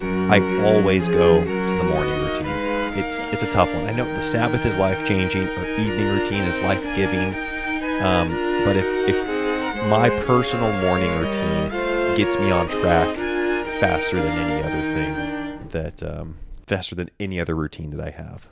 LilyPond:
<<
  \new Staff \with { instrumentName = "violin" } { \time 4/4 \tempo 4 = 123 ais'2 gis'4 ais'4 | dis''4 f''2. | g''2.~ g''8 gis''8 | ais''4 g''4 gis''4 g''4 |
gis''4 ais''4 fis''2~ | fis''4 f''2 dis''4 | f''4 cis''4 dis''4 gis''4 | g''4 f''4 g''2 | }
  \new Staff \with { instrumentName = "violin" } { \time 4/4 fis'2 gis'4 fis'4~ | fis'4 b'4 ais'2~ | ais'1~ | ais'1 |
b'4 ais'2 gis'8. ais'16 | c''4 cis''2. | c''4 ais'4 gis'4 ais'4~ | ais'1 | }
  \new Staff \with { instrumentName = "viola" } { \time 4/4 cis'1 | dis'2. d'4 | dis'1 | f'4 dis'4 d'4 dis'4~ |
dis'4 f'4 fis'4 dis'4 | gis'2 ais'2 | f'2 dis'4 f'4 | dis'4 d'4 dis'4 d'4 | }
  \new Staff \with { instrumentName = "cello" } { \time 4/4 fis,4 fis4 f4 fis4 | b8 ais8 gis4 ais2 | dis2. dis'4 | d'4 c'4 ais4 dis'4~ |
dis'4 d'4 dis'4 c'4 | gis4 cis'8 c'8 ais8 gis8 g4 | a4 ais4 c'4 d'4 | dis'4 ais4 dis2 | }
>>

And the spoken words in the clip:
I always go to the morning routine. It's Yeah. it's a tough one. I know the Sabbath is life changing, or evening routine is life giving. Um, but if if my personal morning routine gets me on track faster than any other thing that um, faster than any other routine that I have.